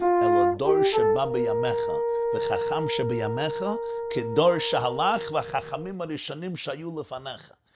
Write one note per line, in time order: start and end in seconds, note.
0.00 0.58 F4
0.64 0.92 G4
0.92 1.21 A4
1.21 5.95 A#4